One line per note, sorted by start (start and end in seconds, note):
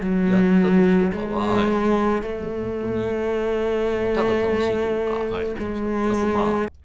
0.00 1.11 F#3
1.12 2.22 G#3
2.22 5.55 A3
5.58 6.68 G#3